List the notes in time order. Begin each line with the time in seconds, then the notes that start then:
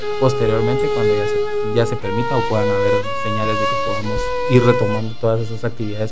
0.00 G#4
2.02 A#4
2.54 B4
3.03 C#5
4.04 B4